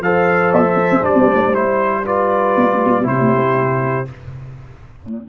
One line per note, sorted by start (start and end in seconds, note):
0.00 1.02 F3
0.00 1.01 A4
0.00 2.05 C5
0.00 0.53 F5
0.53 1.04 E5
1.01 3.05 G3
1.01 1.51 D4
1.01 1.54 D5
1.53 2.04 E4
1.53 2.05 C5
2.05 3.03 F4
2.05 3.07 B4
2.05 3.07 D5
3.03 4.06 C3
3.03 4.04 E4
3.03 4.08 G4
3.03 4.08 C5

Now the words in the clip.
कॉन्शियसनेस प्योर रहेगा, नहीं तो डिग्रेड होने के चांस है। है ना?